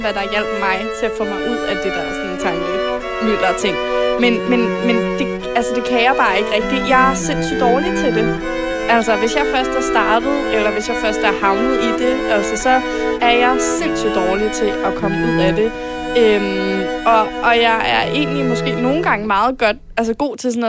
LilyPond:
<<
  \new Staff \with { instrumentName = "violin" } { \time 4/4 \tempo 4 = 100 e''2 fis''2 | d''4 e''4 d''4 cis''4~ | cis''4 dis''2 e''4 | g''2 fis''2 |
e''4 fis''2 e''4 | fis''2 e''4 fis''4~ | fis''4 gis''4 fis''2~ | fis''2 e''2 | }
  \new Staff \with { instrumentName = "violin" } { \time 4/4 cis''2 d''2 | fis'4 cis''4 b'4 ais'4~ | ais'4 b'2.~ | b'8 a'8 b'8 g'8 c''4 b'8 a'8 |
g'4 c''4 b'8 a'8 g'4 | c''4 b'8 a'8 gis'4 cis''4 | b'1~ | b'1 | }
  \new Staff \with { instrumentName = "viola" } { \time 4/4 a'1 | b'4 fis'2.~ | fis'2. b4 | e'2. dis'4 |
e'2 dis'4 e'4~ | e'4 dis'4 e'2 | dis'4 e'4 dis'2~ | dis'2 gis'2 | }
  \new Staff \with { instrumentName = "cello" } { \time 4/4 a2 d'4 cis'4~ | cis'8 b8 ais4 b4 fis4~ | fis4 b4. a8 g8 fis8 | e8 fis8 g8 e8 b8 a8 b8 c'8~ |
c'8 b8 a4 b4 c'8 b8 | a4 b4 cis'8 b8 a4 | b4 e4 b2~ | b2 e2 | }
>>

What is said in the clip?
hvad der hjalp mig til at få mig ud af det der sådan, tanke mylder ting. Men, men, men det, altså, det kan jeg bare ikke rigtigt. Jeg er sindssygt dårlig til det. Altså, hvis jeg først er startet, eller hvis jeg først er havnet i det, altså, så er jeg sindssygt dårlig til at komme ud af det. Øhm, og, og jeg er egentlig måske nogle gange meget godt, altså god til sådan